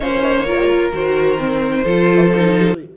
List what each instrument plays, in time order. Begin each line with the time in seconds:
0.00 cello A#3, viola C#4, violin C5 C#5
0.46 viola F4, violin A#4
0.93 cello D#3, viola F#4, violin C5
1.37 viola C4
1.84 cello F3, viola F4, violin A4
2.34 viola D#4